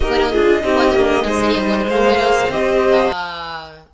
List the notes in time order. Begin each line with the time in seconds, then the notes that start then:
0.00 D#4 G4 A#4 D#5
0.31 D4 F4 G#4
0.62 C4 D#4 G4
0.94 A#3 D4
1.22 G#3 D#4 C5
1.56 G3
1.87 G#3 G#4 F5
2.17 A#3
2.48 C4 G4 D#5